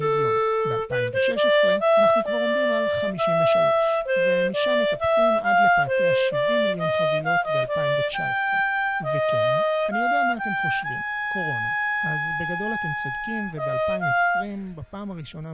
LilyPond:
\new Staff \with { instrumentName = "clarinet" } { \time 4/4 \tempo 4 = 133 a'2 b'8 c''8 d''4 | e''4 d''2 e''4~ | e''4 c''4 d''4 e''4 | f''4 c''4 d''4 dis''4 |
f''8 dis''8 d''4 g''2 | dis''2 f''4 g''4 | gis''1~ | gis''2 dis''4 f''4 | }